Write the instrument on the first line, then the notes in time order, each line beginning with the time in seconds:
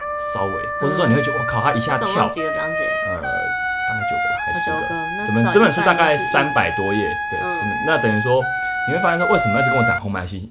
trumpet
0.00 D5
2.37 D#5
3.22 F#5
4.00 F5
4.37 G#5
8.39 F#5
9.19 F5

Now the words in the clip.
稍微，或者说你会觉得我靠，他一下跳，几个章节？呃，大概九个吧，还是十个？怎么这本书大概三百多页？对，怎么那等于说你会发现说，为什么要一直跟我讲红毛猩猩？